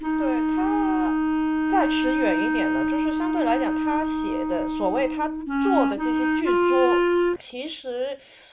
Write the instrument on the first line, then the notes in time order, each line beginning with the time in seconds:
clarinet
0.00 D#4
5.46 C#4
5.96 D#4
6.43 F4